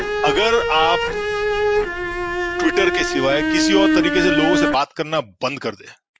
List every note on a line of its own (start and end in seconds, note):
0.00 0.36 G#4
0.36 1.09 A#4
1.09 1.83 G#4
1.83 3.28 F4
3.28 4.01 D#4
4.01 4.74 D4